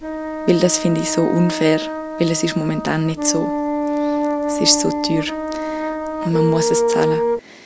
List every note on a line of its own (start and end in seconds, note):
0.00 3.15 D#4
3.15 5.26 D4
5.26 6.31 D#4
6.32 7.37 A#3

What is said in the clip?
Weil das finde ich so unfair, weil es ist momentan nicht so. Es ist so teuer und man muss es zahlen.